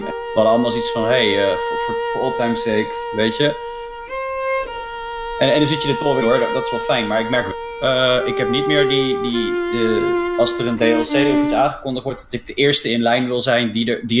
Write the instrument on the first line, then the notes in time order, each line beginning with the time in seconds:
violin
0.00 A#4
4.08 C5
4.66 A#4
8.17 G4
9.32 F4
10.79 D#4
11.07 D4